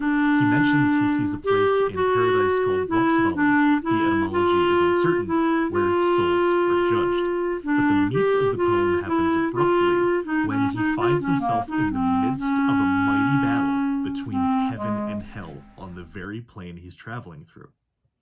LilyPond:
\new Staff \with { instrumentName = "clarinet" } { \time 4/4 \tempo 4 = 126 d'2. g'4 | fis'2 e'4 d'4 | e'4 f'2 e'4 | f'1 |
d'4 g'4 f'4 e'4 | f'4. dis'8 cis'8 dis'8 f'8 cis'8 | ais8 dis'8 c'4 cis'2~ | cis'2 c'4 gis4 | }